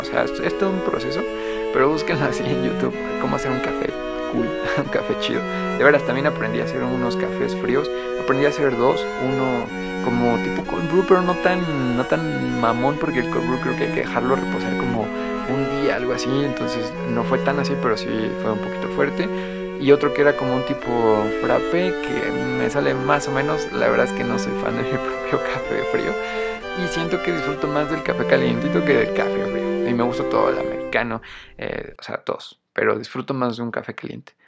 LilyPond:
<<
  \new Staff \with { instrumentName = "violin" } { \time 4/4 \tempo 4 = 62 cis''2 dis''4 e''4 | dis''8 cis''8 dis''8 e''8 cis''2 | dis''4 f''4 fis''4 gis''4 | fis''4. gis''4 fis''4 e''8~ |
e''8 dis''4 cis''2~ cis''8~ | cis''8 d''4 e''4 fis''4 g''8~ | g''4. e''4 f''4 g''8 | f''8 e''8 d''2 c''4 | }
  \new Staff \with { instrumentName = "violin" } { \time 4/4 gis'4 a'2 gis'4 | fis'4 b'2 ais'4 | b'2 ais'4 cis''4~ | cis''8 b'2 ais'4 gis'8~ |
gis'8 fis'8 b'4. ais'4.~ | ais'8 b'4 a'2 g'8 | a'8 b'4 c''2 d''8~ | d''8 c''4. b'4 g'4 | }
  \new Staff \with { instrumentName = "viola" } { \time 4/4 e'2 fis'4 b8 cis'8 | dis'4 gis'2 fis'4~ | fis'4 gis'4 cis'4 e'4~ | e'8 dis'4 e'8 dis'8 cis'4 b8 |
cis'8 dis'4 gis'4 fis'4.~ | fis'4. e'4 d'4.~ | d'8 g'2 a'4 g'8~ | g'4 a'8 d'8 g'8 f'8 e'4 | }
  \new Staff \with { instrumentName = "cello" } { \time 4/4 cis'8 b8 a4 gis8 fis8 gis8 ais8 | b8 ais8 gis8 fis8 e4 fis4 | b4 gis4 fis4 cis'8 b8 | ais8 b4 e4 fis4 gis8 |
ais8 b4 f4 fis4.~ | fis8 b4 cis'4 d'8. a16 b8~ | b8 g4 c'8 b8 a4 b8 | c'4 f4 g4 c4 | }
>>